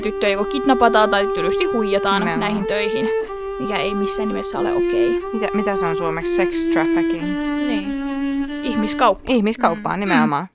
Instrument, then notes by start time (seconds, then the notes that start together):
viola
0.00 G4
2.60 A4
3.27 G4
4.55 F4
5.20 G4
6.21 F4
6.52 E4
7.19 D4
7.83 C#4
8.48 D4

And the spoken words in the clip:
tyttöjä joko kidnapataan tai tylysti huijataan Nimenomaan. näihin töihin, mikä ei missään nimessä ole okei. Mitä, mitä se on suomeksi? Sex trafficking. Niin. Ihmiskauppa. Ihmiskauppaa mm. nimenomaan.